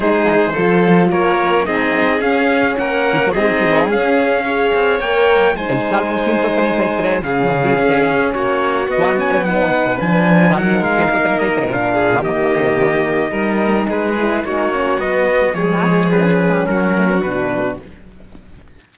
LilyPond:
<<
  \new Staff \with { instrumentName = "trumpet" } { \time 4/4 \tempo 4 = 108 c''2 cis''4 dis''4 | f''4 fis''4 dis''4 f''4~ | f''4 g''4 gis''2~ | gis''4 f''2 cis''4 |
dis''8 gis''8 fis''4 gis''4 fis''8 f''8~ | f''8 dis''8 f''4 dis''2~ | dis''4 b'4 cis''4 dis''4 | cis''4 b'4 ais'4 b'4 | }
  \new Staff \with { instrumentName = "violin" } { \time 4/4 gis'4 a'4 ais'4 gis'4~ | gis'4 ais'4 gis'2 | cis''2 c''2~ | c''4 gis'2 fis'4~ |
fis'4 b'2 ais'4~ | ais'4. gis'8 g'2 | ais'4 gis'4 fis'2 | gis'2 fis'2 | }
  \new Staff \with { instrumentName = "horn" } { \time 4/4 dis'4 f'2 dis'4 | cis'2 dis'4 cis'4 | gis'4 ais'4 dis'2~ | dis'4 cis'2. |
b8 cis'8 dis'4 d'4 dis'4~ | dis'4 d'4 ais2 | dis'4. e'8 dis'8 cis'8 b4 | gis4 cis'2 d'4 | }
  \new Staff \with { instrumentName = "cello" } { \time 4/4 gis4 f4 ais4 c'4 | cis'4 ais4 c'4 cis'4~ | cis'8 c'8 ais4 gis2~ | gis4 cis4 cis'4 ais4 |
b2 f4 fis8 gis8 | ais4 ais,4 dis2 | g4 gis4 ais4 b4 | f2 fis4 b,4 | }
>>